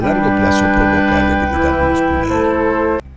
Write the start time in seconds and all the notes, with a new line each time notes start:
0.00 G3 D4 B4 G5
1.49 E3 E4
2.27 A3 A4 C5